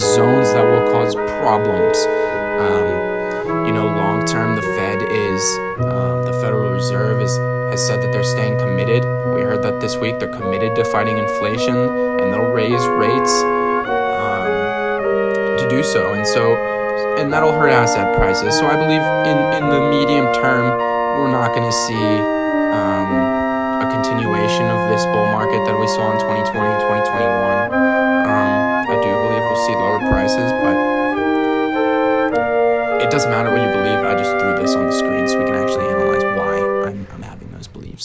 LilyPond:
<<
  \new Staff \with { instrumentName = "trumpet" } { \time 4/4 \tempo 4 = 52 gis'4 b'2 cis''4~ | cis''4 dis''2.~ | dis''4 cis''4 dis''4 cis''4 | fis''4 dis''2 f''4 |
g''4 f''4 ais''2~ | ais''4 gis''4 ais''4 gis''4 | g''8 gis''8 ais''4 gis''4 g''4 | f''4 g''8 f''8 dis''4 d''4 | }
  \new Staff \with { instrumentName = "horn" } { \time 4/4 dis'4 gis'2. | ais'4 b'2.~ | b'4 cis''4 b'4 gis'4 | cis''2 c''4 ais'4~ |
ais'8 c''8 d''2 dis''4 | e''4 c''4 cis''4 c''8 d''8 | dis''4 d''4 c''4 ais'8 c''8 | d''2~ d''8 c''4 b'8 | }
  \new Staff \with { instrumentName = "trombone" } { \time 4/4 b4 dis'2 e'4 | fis'1~ | fis'2. f'4 | fis'8 gis'8 ais'4 gis'4 d'4 |
dis'4 f'2 g'4~ | g'4 f'4. e'8 f'4 | c'8 f'8 g'8 f'8 dis'8 f'8 g'8 a'8 | ais'8 gis'8 g'2. | }
  \new Staff \with { instrumentName = "tuba" } { \time 4/4 gis4. a8 gis8 fis8 e4 | fis4 b,2. | b4 ais4 b2 | ais8 gis8 g4 gis4 ais4 |
dis4 ais2 dis'8 d'8 | c'4 f4 g4 gis8 ais8 | c'4 ais4 c'8 d'8 dis'4 | ais4 b4 c'4 g4 | }
>>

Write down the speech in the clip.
zones that will cause problems. Um, you know, long term, the Fed is, um, the Federal Reserve is has said that they're staying committed we heard that this week they're committed to fighting inflation and they'll raise rates um, to do so. And so, and that'll hurt asset prices. So I believe in, in the medium term, we're not going to see um, a continuation of this bull market that we saw in 2020 and 2021. Um, I do believe we'll see lower prices, but it doesn't matter what you believe. I just threw this on the screen so we can actually analyze why I'm, I'm having those beliefs.